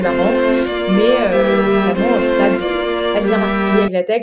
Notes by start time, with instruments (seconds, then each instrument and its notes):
0.00 cello A3, viola C4, violin F4 C5
0.64 cello A#3, viola A#3, violin D5
1.32 cello G3, violin G4 E5
1.94 cello A3, viola C4, violin F4 C5
2.59 cello A#3, viola A#3, violin D5
3.22 cello G3, violin G4 E5